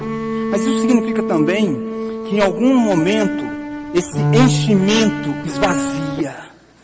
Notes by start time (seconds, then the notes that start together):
0.00 A3
2.76 D4
4.13 D3
4.79 D4
5.50 C#4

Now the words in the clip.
Mas isso significa também que em algum momento esse enchimento esvazia.